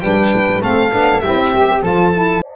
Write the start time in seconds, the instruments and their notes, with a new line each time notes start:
0.00 double bass G3, saxophone D4, flute B4, violin G5
0.61 double bass A3, saxophone C4, flute A4, violin F5
0.90 double bass B3, saxophone D4
1.20 double bass C4, saxophone E4, flute G4, violin E5
1.53 saxophone G4
1.82 double bass F3, saxophone F4, flute A4, violin A5
2.13 saxophone E4